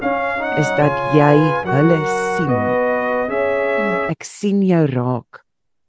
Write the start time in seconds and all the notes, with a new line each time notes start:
0.00 C#4 C#5 F5
0.38 D#4 F#5
0.81 C#3 F4 G#5
1.25 B4
1.63 F#3 F#4 A#4 F#5
2.46 B3 B4 D#5
3.28 C#4 G#4 C#5 E5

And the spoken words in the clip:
Ja. Is dat jy hulle sien. Ja. Ek sien jou raak.